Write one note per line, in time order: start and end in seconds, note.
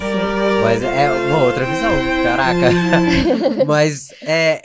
0.00 0.80 G3
0.00 0.81 G4
0.00 0.79 A#4
0.00 0.80 D5
0.79 1.62 A3
0.79 1.62 F4
0.79 3.23 C5
0.79 1.61 F5
1.61 2.43 C4
1.61 2.45 E4
1.61 2.41 G5
2.41 3.23 F3
2.41 2.81 F4
2.41 3.22 A5
2.81 3.22 E4